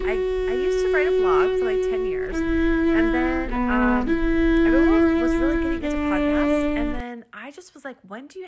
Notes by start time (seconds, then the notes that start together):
0.00 F#4
2.31 E4
3.50 B3
4.07 E4
5.81 D4